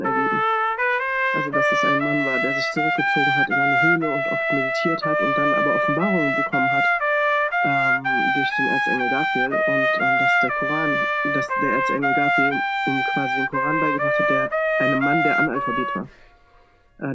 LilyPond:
\new Staff \with { instrumentName = "trumpet" } { \time 4/4 \tempo 4 = 120 a'4. b'8 c''4 d''4 | e''4. f''8 g''4 f''4 | e''2 d''2 | e''4 f''4 d''4 f''4 |
g''4 gis''4 g''4 dis''4 | f''4 d''2 c''4 | f''4 g''2 c''4 | d''4 dis''4 f''4 cis''4 | }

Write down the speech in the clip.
ergeben. Also, dass es ein Mann war, der sich zurückgezogen hat in eine Höhle und oft meditiert hat und dann aber Offenbarungen bekommen hat ähm, durch den Erzengel Gabriel und ähm, dass der Koran, dass der Erzengel Gabriel ihm quasi den Koran beigebracht hat, der einem Mann, der Analphabet war, äh,